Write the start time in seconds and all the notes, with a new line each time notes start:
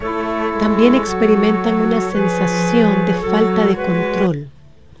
0.00 A3 E4 A4 C#5
0.53 G#3
1.05 F#3 F#4
2.13 F3 G#4 B4
3.21 F#3 F#4 A4
3.74 G#3 B4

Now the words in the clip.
También experimentan una sensación de falta de control.